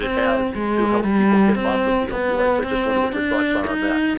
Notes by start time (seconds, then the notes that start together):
0.01 C4
0.55 G#3
1.04 G3
1.55 C4
2.11 B3
2.63 C4
3.12 D4
3.66 D#4